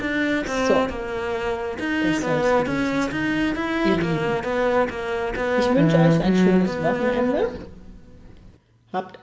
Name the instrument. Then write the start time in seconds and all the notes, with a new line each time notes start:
cello
0.00 D4
0.47 C4
0.89 A#3
1.79 D#4
2.21 B3
2.66 C#4
3.11 D#4
3.55 E4
4.01 A#3
4.43 B3
4.89 A#3
5.35 B3
5.76 E3
6.24 F#3
6.65 B3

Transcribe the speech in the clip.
So, das soll es gewesen sein. Ihr Lieben, ich wünsche euch ein schönes Wochenende. Habt